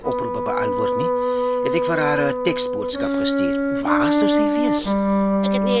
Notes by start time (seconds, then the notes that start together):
0.03 B3
2.92 C#4
3.84 D4
4.84 G3